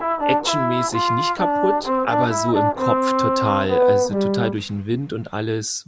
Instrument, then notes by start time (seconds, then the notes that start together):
trombone
0.00 E4
0.19 D4
0.46 E4
0.92 F4
1.37 D4
1.85 C4
2.08 D4
2.29 E4
2.53 D4
2.76 C4
3.67 B3
4.08 G3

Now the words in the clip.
actionmäßig nicht kaputt, aber so im Kopf total, also total durch den Wind und alles,